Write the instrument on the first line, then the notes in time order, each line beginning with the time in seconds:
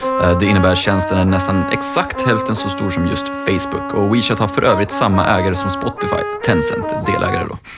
trombone
0.01 C4
0.43 C#4
0.84 D#4
1.27 C#4
2.13 C4
2.56 C#4
4.65 D#4
4.89 C#4
5.11 D#4
5.52 C#4
5.97 G#4
6.40 A#4
6.82 D#4
7.04 F4
7.23 F#4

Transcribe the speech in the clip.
Eh, det innebär att tjänsten är nästan exakt hälften så stor som just Facebook. Och WeChat har för övrigt samma ägare som Spotify, Tencent, delägare då.